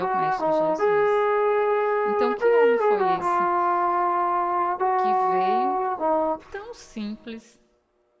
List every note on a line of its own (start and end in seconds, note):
0.00 0.39 F#4
0.39 0.78 D#4
0.78 2.38 G#4
2.40 2.79 A#4
2.79 2.99 G#4
2.99 3.19 F#4
3.19 4.79 F4
4.79 5.98 F#4
5.99 6.39 D#4